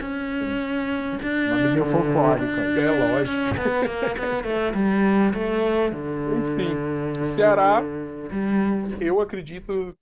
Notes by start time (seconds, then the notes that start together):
0.00 C#4
1.22 D4
1.78 D3
2.37 D4
3.25 C#4
3.56 B3
3.86 A#3
4.17 B3
4.43 A3
4.74 G3
5.33 A3
5.92 D3
8.31 G3